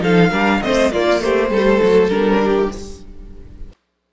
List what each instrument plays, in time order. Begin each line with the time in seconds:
0.00 cello F3, viola D#4, violin A4 F5
0.30 cello G3, viola D4, violin A#4
0.61 cello A3, viola C4, violin C5 D#5
0.91 cello A#3, viola A#3, violin F4 D5
1.20 cello A3, violin G4 C5
1.49 cello G3, viola A3, violin A4
1.82 cello F#3
2.08 cello G3, viola D4, violin A#4
2.43 violin G4